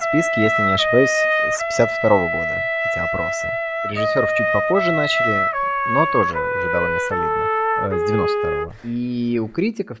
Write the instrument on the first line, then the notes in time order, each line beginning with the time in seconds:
trumpet
0.00 E5
0.78 D#5
1.58 E5
3.95 D#5
4.74 E5
5.53 C#5
6.34 B4
7.11 A4
7.91 G#4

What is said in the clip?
списки, если не ошибаюсь, с 52 года, эти опросы. Режиссеров чуть попозже начали, но тоже уже довольно солидно, э, с 92-го. И у критиков